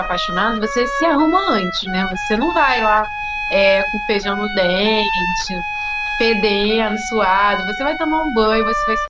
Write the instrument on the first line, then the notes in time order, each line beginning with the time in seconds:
oboe
0.00 D#5
0.61 C#5
1.18 E5
1.85 F#5
2.13 G#5
2.39 A5
3.03 G#5
4.22 F#5
4.83 A5
5.46 G#5
6.68 F#5
8.50 D5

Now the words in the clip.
apaixonado, você se arruma antes, né? Você não vai lá é, com feijão no dente, fedendo, suado. Você vai tomar um banho, você vai se